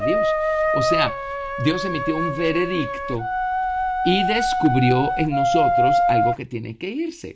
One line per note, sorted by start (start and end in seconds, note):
0.00 1.05 D#5
1.05 3.16 C#5
3.17 5.27 F#5
5.30 6.35 F5